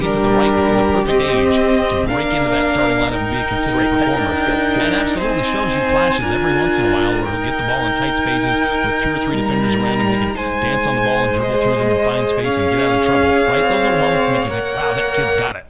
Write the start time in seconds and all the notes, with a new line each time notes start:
0.00 G3 D4 G4 A#4
1.06 C4 D#5
2.06 A#3 D4 A#4 F5
3.11 D#4 G5
4.16 D4
5.16 C4 C5 G#5
6.20 D4 F4 A#4
7.24 D#4 G5
9.31 G3 A#5
10.36 G#3 C5 G#5
11.38 G#4 D#5
12.43 C#4 C#5 F5
13.45 C4
14.47 A#3 A#4 F#5